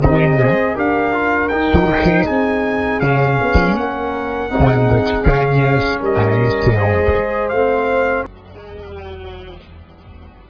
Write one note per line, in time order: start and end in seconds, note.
0.00 0.75 C4
0.00 0.40 D#4
0.00 0.41 G4
0.00 0.77 D#5
0.40 0.75 G#4
0.40 0.74 C5
0.74 1.51 D4
0.74 1.12 G4
0.74 2.24 A#4
0.74 1.48 F5
1.12 1.50 F4
1.48 2.26 D#4
1.48 3.01 D#4
1.48 2.23 G5
2.24 3.00 C4
2.24 3.74 G#4
2.24 3.00 G#5
3.00 3.37 C#4
3.00 4.50 C#4
3.00 3.75 F5
3.40 3.78 B3
3.75 4.50 A#3
3.75 4.51 A#4
3.75 5.24 F#5
4.50 5.22 C4
4.50 5.25 D#4
4.50 5.99 G#4
5.22 5.97 C#4
5.22 6.77 C#4
5.22 5.99 F5
5.99 6.76 G3
5.99 6.74 A#4
5.99 7.48 D#5
6.74 7.51 G#3
6.74 7.52 G#4
6.74 8.24 C5
7.48 8.26 A3
7.48 8.26 C4
7.48 8.23 F5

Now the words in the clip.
buena surge en ti cuando extrañas a ese hombre? Mm,